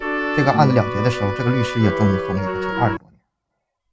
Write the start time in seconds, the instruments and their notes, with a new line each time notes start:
0.00 bassoon D4, clarinet F#4, oboe A4, flute D5
0.59 bassoon B3, oboe B4
1.78 bassoon E3, clarinet G4, flute C#5
2.36 bassoon F#3, oboe A#4
2.43 clarinet F#4
2.71 clarinet E4